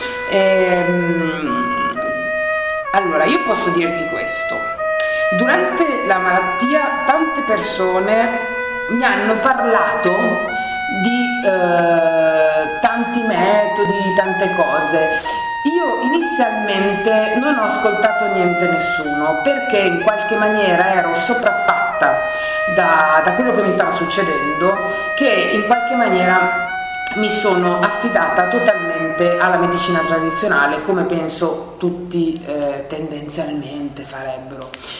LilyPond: \new Staff \with { instrumentName = "trumpet" } { \time 4/4 \tempo 4 = 63 b'4. cis''8 dis''4 cis''4 | e''4 dis''4 cis''2 | b'2 dis''4 fis''4 | gis''2 ais''4 gis''4 |
ais''4 gis''4. fis''8 f''4 | fis''4 gis''4 fis''8 f''8 dis''4~ | dis''4 cis''4 dis''4 f''4 | fis''4 dis''2 cis''4 | }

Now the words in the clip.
ehm, allora, io posso dirti questo. Durante la malattia tante persone mi hanno parlato di eh, tanti metodi, tante cose. Io inizialmente non ho ascoltato niente nessuno perché in qualche maniera ero sopraffatta da, da quello che mi stava succedendo che in qualche maniera mi sono affidata totalmente alla medicina tradizionale, come penso tutti eh, tendenzialmente farebbero.